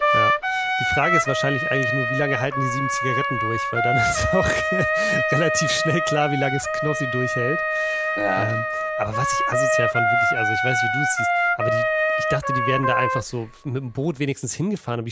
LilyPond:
\new Staff \with { instrumentName = "trumpet" } { \time 4/4 \tempo 4 = 145 d''4 fis''4. e''8 dis''4~ | dis''2 cis''2~ | cis''4 f''4 dis''2~ | dis''2. fis''4 |
dis''1~ | dis''2 cis''4 dis''4 | f''4 fis''2 f''4 | dis''2 cis''4 c''4 | }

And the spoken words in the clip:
Ja. Die Frage ist wahrscheinlich eigentlich nur, wie lange halten die sieben Zigaretten durch, weil dann ist auch relativ schnell klar, wie lange es Knossi durchhält. Ja. Ähm, aber was ich asozial fand, wirklich, also ich weiß nicht, wie du es siehst, aber die, ich dachte, die werden da einfach so mit dem Boot wenigstens hingefahren, aber die